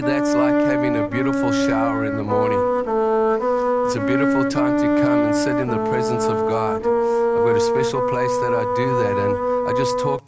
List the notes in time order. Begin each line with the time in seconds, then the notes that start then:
0.00 D4
1.10 C#4
2.27 B3
2.85 A3
3.39 B3
3.95 C#4
4.53 D4
5.66 A3
6.82 A#3
7.91 B3